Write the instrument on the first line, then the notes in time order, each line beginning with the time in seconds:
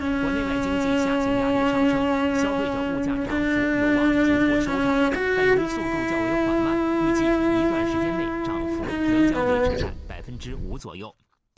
cello
0.00 C#4
3.29 D4
4.66 C#4
5.15 F#4
5.57 E4
8.89 D#4
9.33 B3